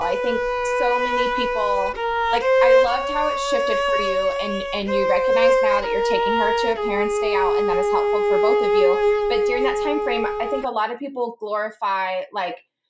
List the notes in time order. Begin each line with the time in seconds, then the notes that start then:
0.00 B4
1.95 A#4
2.41 C5
2.87 C#5
4.87 C5
5.82 A#4
6.75 G#4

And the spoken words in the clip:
I think so many people like I loved how it shifted for you and and you recognize now that you're taking her to a parents day out and that is helpful for both of you. But during that time frame, I think a lot of people glorify like